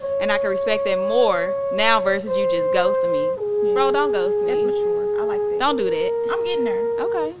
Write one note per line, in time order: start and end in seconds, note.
0.00 2.26 C#5
2.26 3.37 C5
3.37 5.63 G#4
5.67 7.32 A#4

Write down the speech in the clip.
and i can respect that more now versus you just ghosting me. Yeah. bro don't ghost me. That's mature. I like that. Don't do that. I'm getting there. Okay.